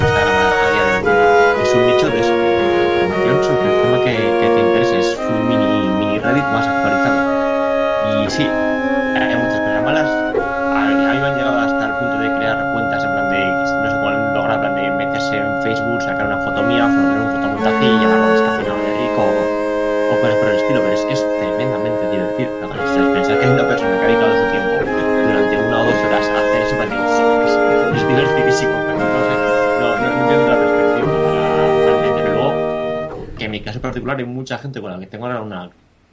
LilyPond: <<
  \new Staff \with { instrumentName = "clarinet" } { \time 4/4 \tempo 4 = 58 fis''4 f''8 dis''8 cis''4 dis''4 | cis''4 dis''4 f''4 dis''4 | gis''4. fis''8 f''2~ | f''1~ |
f''4 fis''4 gis''2~ | gis''2 f''4 g''4 | gis''2 f''4 g''4 | f''2 dis''2 | }
  \new Staff \with { instrumentName = "violin" } { \time 4/4 dis''8 cis''8 b'4 ais'2~ | ais'4 gis'2.~ | gis'1~ | gis'1~ |
gis'4 cis''4 c''2~ | c''2 gis'4 ais'4 | gis'4 c''4 ais'8 gis'8 g'4 | c''4 ais'8 gis'8 g'2 | }
  \new Staff \with { instrumentName = "horn" } { \time 4/4 ais'4 gis'8 fis'8 f'4 fis'4 | f'4 dis'4 cis'2 | dis'8 cis'16 dis'4~ dis'16 cis'2~ | cis'1~ |
cis'4 a'4 dis'2~ | dis'2 cis'2 | dis'2 d'4 dis'4~ | dis'4 d'4 ais2 | }
  \new Staff \with { instrumentName = "double bass" } { \time 4/4 dis'4 gis4 ais8 gis8 fis8 gis8 | ais4 c'4 cis'2 | c'2 cis'2 | cis1 |
cis'4 a4 gis2~ | gis2 cis'8 b8 ais4 | c'4 gis4 ais4 dis4 | gis4 ais4 dis2 | }
>>